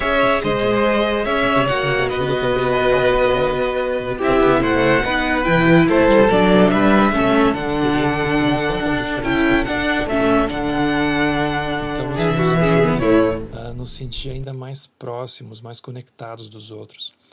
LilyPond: <<
  \new Staff \with { instrumentName = "violin" } { \time 4/4 \tempo 4 = 143 e''4 dis''2 e''4 | fis''4 dis''2.~ | dis''2 e''4 fis''4~ | fis''4 g''4 c''4 d''4 |
e''2 fis''2~ | fis''2 g''4 fis''4 | e''4 fis''2.~ | fis''4 e''2 cis''4 | }
  \new Staff \with { instrumentName = "violin" } { \time 4/4 cis''4 c''2 cis''4~ | cis''4 b'2.~ | b'2 g'4 c''4 | b'2 a'2 |
b'4 a'2.~ | a'1~ | a'1~ | a'4 gis'8 fis'8 gis'4 e'4 | }
  \new Staff \with { instrumentName = "viola" } { \time 4/4 gis'1 | fis'1~ | fis'2 e'2 | dis'4 e'2 d'4~ |
d'4 cis'4 d'2~ | d'2 e'4 d'4 | cis'4 d'2.~ | d'2 cis'8 b8 a4 | }
  \new Staff \with { instrumentName = "cello" } { \time 4/4 cis'4 gis2 cis'4 | ais4 b2.~ | b2 c'8 b8 a4 | b4 e4 a8 g8 fis4 |
g4 a4 d2~ | d4 d'4 cis'4 d'4 | a4 d2.~ | d4 e2 a,4 | }
>>